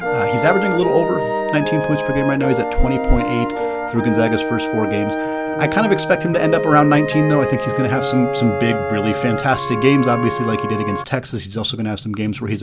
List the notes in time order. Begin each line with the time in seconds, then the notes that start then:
0.00 A#3 D4 A#4 F5
0.39 G#3
0.81 G3 D#4 A#5
1.59 G#3 C5 G#5
2.37 A#3 D4 A#4 F5
2.78 C4 D#4
3.17 D4 F4
3.53 A#3 D4
3.97 D#4 G5
5.52 D#3
6.31 G#3 C5 D#5
7.10 G#4
7.88 C#3 C#5 F5
9.48 F4 G#4 C#5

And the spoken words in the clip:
Uh, he's averaging a little over 19 points per game right now. He's at 20.8 through Gonzaga's first four games. I kind of expect him to end up around 19, though. I think he's going to have some some big, really fantastic games. Obviously, like he did against Texas, he's also going to have some games where he's